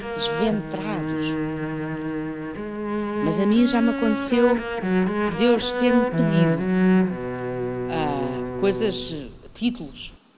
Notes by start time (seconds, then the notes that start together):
0.00 A#3
0.51 D#3
2.56 G#3
3.55 C#4
4.30 B3
4.57 A#3
4.82 F#3
5.07 G#3
5.32 A#3
5.61 B3
6.11 E3
6.58 F#3
7.09 B2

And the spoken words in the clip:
esventrados. Mas a mim já me aconteceu Deus ter-me pedido uh, coisas, títulos